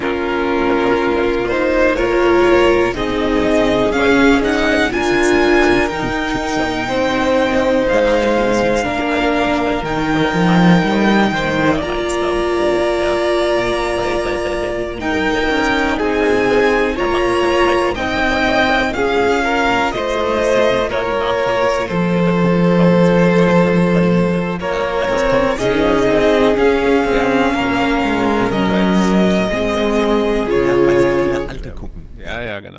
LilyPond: <<
  \new Staff \with { instrumentName = "violin" } { \time 4/4 \tempo 4 = 61 ais'4. c''8 cis''4 dis''4 | f''8 fis''8 gis''4 g''2 | f''2 g''2 | ais''2.~ ais''16 g''8.~ |
g''16 gis''4 ais''4 g''4 f''8.~ | f''16 dis''4 cis''4 c''4.~ c''16~ | c''4 cis''4 dis''4 f''4~ | f''4 dis''2 cis''4 | }
  \new Staff \with { instrumentName = "violin" } { \time 4/4 f'2 ais'4 gis'4~ | gis'4 ais'2 c''4~ | c''4 ais'2~ ais'8 c''8 | d''2.~ d''16 ais'8.~ |
ais'16 gis'4 cis''4 dis''4 gis'8 ais'16~ | ais'16 c''4 ais'4 a'4.~ a'16~ | a'4 ais'4 gis'2 | ais'2 gis'2 | }
  \new Staff \with { instrumentName = "viola" } { \time 4/4 cis'4. dis'8 f'4 dis'4 | cis'8 dis'8 f'4 dis'2~ | dis'4 d'4 dis'2 | f'2.~ f'16 dis'8.~ |
dis'4~ dis'16 f'4 dis'4 f'8.~ | f'1~ | f'2 dis'4 cis'4~ | cis'2 c'4 f'4 | }
  \new Staff \with { instrumentName = "cello" } { \time 4/4 ais2. c'4 | cis'4 d'4 dis'4 c'4 | gis4 ais4 dis8 f8 g8 dis8 | ais2.~ ais16 dis'8 cis'16~ |
cis'16 c'4 ais4 c'4 cis'8.~ | cis'16 a4 ais4 f4.~ f16~ | f4 ais8 c'8 cis'8 c'8 cis'8 c'8 | ais8 gis8 fis4 gis4 cis4 | }
>>